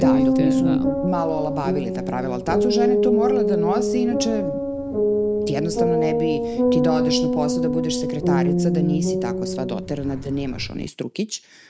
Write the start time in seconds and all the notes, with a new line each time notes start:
0.00 C4
0.83 C#4
1.64 F#3
2.50 G#3
4.10 C#4
4.92 G#3
5.75 A#3
6.56 B3
8.22 F3
9.03 F#3